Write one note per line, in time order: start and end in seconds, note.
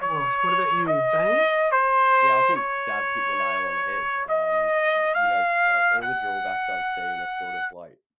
0.00 0.86 C#5
0.86 1.71 D#5
1.71 2.55 C5
2.55 4.27 C#5
4.28 5.14 D#5
5.14 6.00 F5
6.02 7.73 F#5